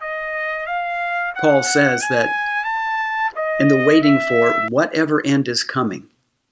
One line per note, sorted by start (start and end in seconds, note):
0.00 0.66 D#5
0.66 1.32 F5
1.35 2.00 F#5
2.00 2.64 G#5
2.64 3.31 A5
3.35 4.02 D#5
4.02 4.68 E5